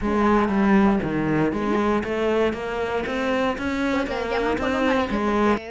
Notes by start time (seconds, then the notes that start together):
0.01 G#3
0.48 G3
1.02 D#3
1.52 G#3
2.04 A3
2.53 A#3
3.06 C4
3.58 C#4
4.06 A#3
4.57 C4
5.10 G#3